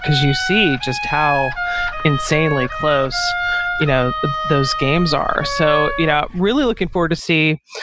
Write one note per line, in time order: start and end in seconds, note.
0.00 0.77 F#5
0.80 1.55 G#5
1.55 1.91 F5
1.91 2.29 D#5
2.29 2.68 C#5
2.69 3.07 D#5
3.11 3.85 F5
3.85 5.39 D#5
5.39 6.16 C#5